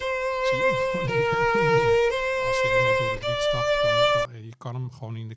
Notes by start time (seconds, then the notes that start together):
0.00 C5
1.07 A#4
2.10 C5
3.22 D5